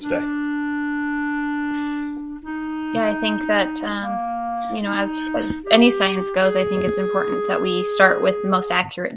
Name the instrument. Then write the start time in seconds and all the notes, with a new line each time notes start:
clarinet
0.00 D4
2.42 D#4
4.00 A#3
4.81 D#4
5.62 G4
6.39 G#4